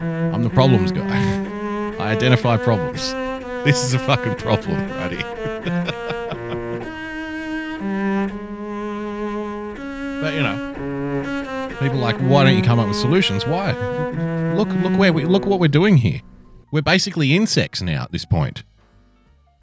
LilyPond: \new Staff \with { instrumentName = "cello" } { \time 4/4 \tempo 4 = 123 e4 fis4 g4 gis4 | a4 b4 c'4 b4 | c'8 b8 a8 g8 c'8 ais8 a8 f8 | ais4 ais,4 dis'2 |
g4 gis2. | cis'2 cis4 cis'8 c'8 | ais8 gis8 fis4 gis4 ais4 | b4 e4 fis4 b,4 | }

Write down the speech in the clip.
I'm the problems guy. I identify problems. This is a fucking problem, righty? But you know, people like, why don't you come up with solutions? Why? Look, look where we look what we're doing here. We're basically insects now at this point.